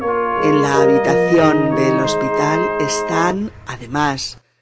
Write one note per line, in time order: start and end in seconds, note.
0.00 0.34 A#3
0.00 1.37 A#4
0.00 0.67 C#5
0.06 0.70 F4
0.37 0.70 G#3
0.70 1.03 G3
0.70 1.37 A#3
0.70 1.70 D#5
1.03 1.37 F3
1.37 2.02 D#3
1.37 3.37 D#4
1.37 1.69 G#4
1.69 2.02 G4
1.69 2.03 C#5
2.02 3.35 G#3
2.02 3.36 G#4
2.02 3.37 C5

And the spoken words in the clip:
En la habitación del hospital están, además